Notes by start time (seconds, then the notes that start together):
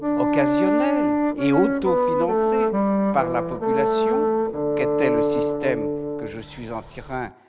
0.00 D4
1.36 C#4
1.83 B3
2.26 A3
2.71 G3
3.15 E3
3.59 A3
4.52 D3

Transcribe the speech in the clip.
occasionnelle et autofinancée par la population, qu'était le système que je suis en train